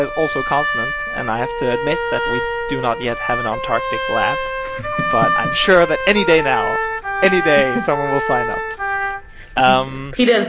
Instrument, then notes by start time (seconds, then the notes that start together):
oboe
0.00 D5
1.34 A#4
3.07 D5
3.51 C5
4.82 D5
5.72 C5
6.14 A#4
6.36 A4
7.02 G4
7.89 A4
8.78 G4